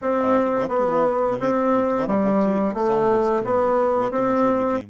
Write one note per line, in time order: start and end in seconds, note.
0.01 0.68 C4
0.68 1.37 B3
1.39 2.07 C4
2.07 2.74 G3
2.74 3.43 A3
3.44 4.11 B3
4.11 4.80 C4